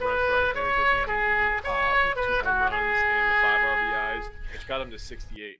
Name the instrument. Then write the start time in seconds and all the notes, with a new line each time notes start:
oboe
0.00 B4
0.55 C#5
1.07 G#4
1.64 C#5
2.15 B4
2.44 F#4
2.70 G#4